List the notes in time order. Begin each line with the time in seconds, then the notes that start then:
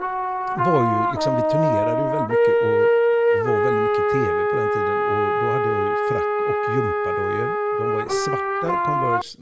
0.00 F#4
0.58 F4
1.15 D#4
2.29 A#4
3.45 G#4
8.08 G4
8.66 F4